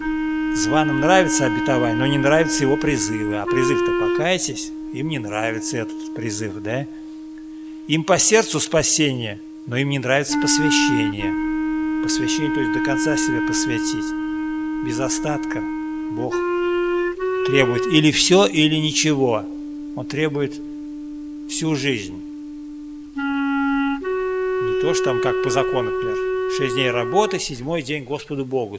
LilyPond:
\new Staff \with { instrumentName = "clarinet" } { \time 4/4 \tempo 4 = 70 dis'1 | f'4 dis'2.~ | dis'1 | d'4 dis'2.~ |
dis'2. f'4 | fis'4 d'2.~ | d'2. cis'4 | fis'1 | }